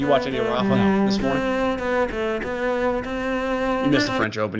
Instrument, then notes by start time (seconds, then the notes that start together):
cello
0.01 B3
0.32 A3
0.58 G3
1.21 C4
1.78 B3
2.11 A3
2.43 B3
3.04 C4
3.93 D4
4.07 C4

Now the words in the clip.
You watch any of Rafa No. this morning? You missed the French Open.